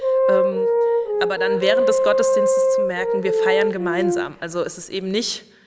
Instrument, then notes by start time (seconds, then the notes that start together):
horn
0.00 C5
0.52 A#4
1.05 G#4
1.35 A#4
1.60 C5
2.96 A#4
3.22 A4
3.76 F4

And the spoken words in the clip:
ähm, aber dann während des Gottesdienstes zu merken, wir feiern gemeinsam. Also es ist eben nicht